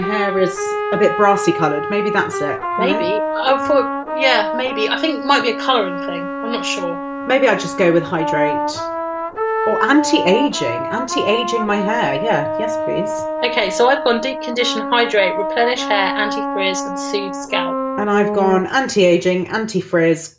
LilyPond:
\new Staff \with { instrumentName = "trombone" } { \time 4/4 \tempo 4 = 103 g'4 gis'2. | g'8 f'8 dis'4 cis'4 dis'4 | cis'1~ | cis'2 d'4 e'4 |
a'4 d'4 e'4 f'4 | dis'1~ | dis'4 cis'4 dis'4 cis'4~ | cis'2 c'4 gis4 | }